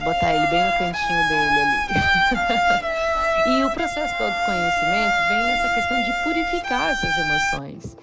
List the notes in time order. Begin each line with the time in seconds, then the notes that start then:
0.00 F5
0.93 G#5
1.88 G5
2.34 F5
2.82 E5
3.77 F5
6.63 G5